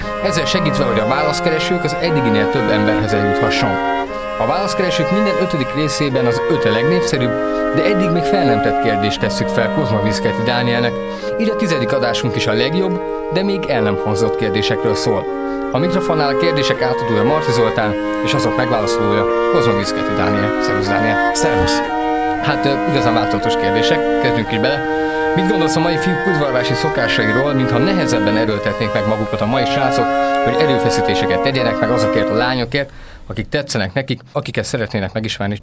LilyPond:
<<
  \new Staff \with { instrumentName = "flute" } { \time 4/4 \tempo 4 = 59 dis''4 f''4 fis''4 f''4 | dis''2 cis''4 dis''4 | f''4 dis''4 cis''4 c''4 | ais'2.~ ais'8 c''8~ |
c''8 cis''4 c''4 d''4 dis''8~ | dis''8 f''8 fis''16 gis''16 fis''8 f''2 | g''2 dis''2~ | dis''4 f''4 fis''8. f''16 dis''4 | }
  \new Staff \with { instrumentName = "violin" } { \time 4/4 c''2 ais'4 gis'8 ais'8 | c''2 ais'4 gis'4~ | gis'4 ais'2 gis'4~ | gis'4. g'2 gis'8~ |
gis'8 ais'4 dis'4 f'4 dis'8~ | dis'8 ais'4. b'4 ais'4~ | ais'2. gis'8 ais'8 | c''4 cis''2 c''4 | }
  \new Staff \with { instrumentName = "cello" } { \time 4/4 gis'2 cis'8 dis'8 f'8 g'8 | gis'2 f'4 dis'4 | cis'4 ais4 dis'2~ | dis'1~ |
dis'8 f'8 g'8 gis'4. ais'8 gis'8 | fis'8 f'8 d'8 dis'4. d'4 | dis'4. f'8 g'8 f'8 dis'4 | gis'2 cis'4 dis'4 | }
  \new Staff \with { instrumentName = "bassoon" } { \time 4/4 gis8 g8 f4 ais8 c'8 cis'4 | gis2 ais4 c'4 | cis'4 g2 gis4 | dis'4. dis4 dis'8 cis'8 c'8~ |
c'8 ais4 gis4 ais4 c'8~ | c'8 d'8 ais8 dis'8 gis4 ais4 | dis2 dis'8 cis'8 c'4 | gis4 cis'4 ais4 c'4 | }
>>